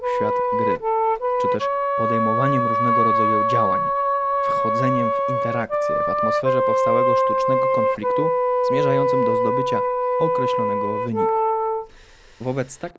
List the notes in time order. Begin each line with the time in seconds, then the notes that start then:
0.00 B4
0.79 A4
1.19 B4
1.57 C#5
5.68 D5
6.42 C5
8.01 B4
11.10 A4